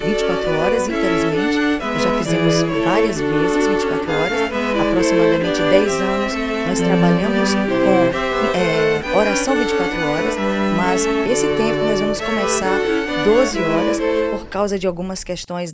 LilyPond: <<
  \new Staff \with { instrumentName = "violin" } { \time 4/4 \tempo 4 = 133 d''2 e''4 fis''4 | e''4 d''4 cis''4 a'4~ | a'4 f''4 e''8 d''8 c''4 | d''4 e''2 d''4~ |
d''4 c''4 e''4 fis''4 | g''4 fis''2 e''4~ | e''4 d''2 e''4 | fis''2 e''8 d''8 c''4 | }
  \new Staff \with { instrumentName = "violin" } { \time 4/4 a'4 b'4 a'2 | b'4 gis'4 a'4 fis'4~ | fis'4 gis'8 a'8 b'4 a'4 | g'2 a'2 |
g'2 c''2 | b'4 a'4 b'2 | a'2. cis''8 b'8 | a'4 d''8 cis''8 b'4 a'4 | }
  \new Staff \with { instrumentName = "viola" } { \time 4/4 fis'2 e'4 d'4 | b4 e'2 d'4~ | d'4. cis'8 b8 e'4. | d'4 c'2. |
b4 e'4 g'4 a'4 | d'1 | cis'4 fis'2 a'8 g'8 | fis'8 e'8 d'4 e'2 | }
  \new Staff \with { instrumentName = "cello" } { \time 4/4 d'8 cis'8 b4 cis'4 d'4 | gis4 e4 a4 d'4~ | d'8 cis'8 b8 a8 gis4 a4 | b4 c'4 a4 f4 |
g4 c4 c'8 b8 a4 | b8 cis'8 d'8 cis'8 b8 a8 g4 | a4 d2 a4 | d'8 cis'8 b8 a8 gis4 a4 | }
>>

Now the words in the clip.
24 horas, infelizmente. Nós já fizemos várias vezes 24 horas, aproximadamente 10 anos. Nós trabalhamos com é, oração 24 horas, mas esse tempo nós vamos começar 12 horas por causa de algumas questões